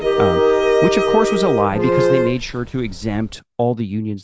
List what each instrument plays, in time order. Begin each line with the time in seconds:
0.00 bassoon D#3, clarinet G4, horn A#4, violin D#5
1.71 bassoon F3, clarinet F4, horn G#4
1.81 violin C5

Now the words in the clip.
um, which of course was a lie because they made sure to exempt all the unions